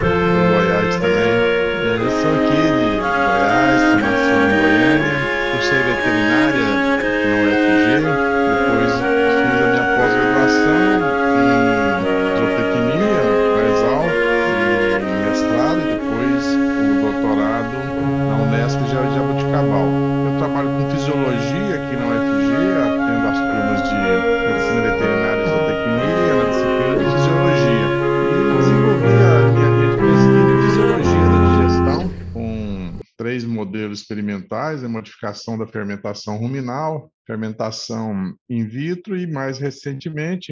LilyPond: <<
  \new Staff \with { instrumentName = "clarinet" } { \time 4/4 \tempo 4 = 60 c''4 cis''4 dis''4 f''4 | g''4 gis''2~ gis''8 fis''8 | f''4 fis''2 f''4 | dis''2 cis''4 dis''4 |
f''1~ | f''2~ f''8 dis''8 f''4~ | f''4 dis''2 cis''4 | gis'4 ais'8 gis'8 g'4 f'4 | }
  \new Staff \with { instrumentName = "clarinet" } { \time 4/4 a'4 ais'4 gis'2 | cis''2. c''4 | gis'4 ais'4 gis'2 | ais'4 gis'4 ais'4 gis'4~ |
gis'1~ | gis'1 | ais'2 gis'8 fis'8 f'4~ | f'4 g'8 f'8 e'4 c'4 | }
  \new Staff \with { instrumentName = "cello" } { \time 4/4 f'2 dis'4 cis'8 dis'8 | cis'8 dis'8 f'4 dis'8 cis'8 dis'4 | cis'2 dis'4 cis'4~ | cis'4 c'4 f'4 dis'4 |
cis'1~ | cis'1~ | cis'2 c'4 cis'4~ | cis'2 g8 gis16 ais16 gis4 | }
  \new Staff \with { instrumentName = "double bass" } { \time 4/4 f4 ais4 c'4 cis'8 c'8 | ais4 gis2. | cis'8 c'8 ais4 c'4 cis'4 | fis4 gis4 ais4 c'4 |
cis'2 cis2~ | cis2 cis'4. c'8 | ais8 gis8 fis8 dis8 gis4 cis4~ | cis8 c8 ais,4 c4 f,4 | }
>>